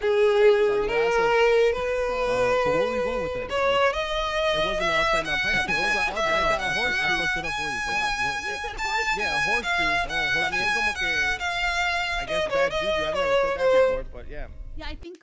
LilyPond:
\new Staff \with { instrumentName = "violin" } { \time 4/4 \tempo 4 = 137 gis'2 ais'2 | b'1 | cis''4 dis''2 e''4 | fis''4 gis''4 e''4 fis''4~ |
fis''4 gis''2. | a''4 gis''4 f''4 fis''4 | gis''4 fis''4 f''2 | dis''8 cis''8 dis''4 cis''4 c''4 | }